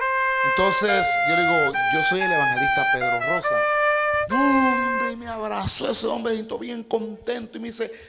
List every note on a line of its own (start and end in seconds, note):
0.00 0.86 C5
0.87 1.73 F5
1.73 2.16 G5
2.18 2.55 G#5
2.55 2.98 G5
2.99 3.19 F5
3.19 3.41 E5
3.43 4.29 D5
4.30 5.16 C5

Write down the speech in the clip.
Entonces yo le digo, yo soy el evangelista Pedro Rosa. No, hombre, y me abrazó ese hombre bien contento y me dice,